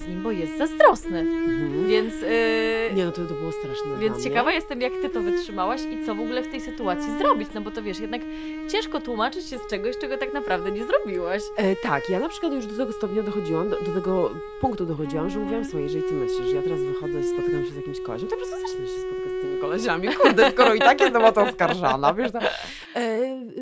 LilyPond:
\new Staff \with { instrumentName = "viola" } { \time 4/4 \tempo 4 = 88 dis'4. e'4 fis'8 dis'4 | gis'2. fis'8 f'8 | dis'2 d'4 dis'4~ | dis'2 gis'2~ |
gis'4 ais'4 gis'2~ | gis'2 cis'4 fis'4~ | fis'4 f'4 fis'2~ | fis'1 | }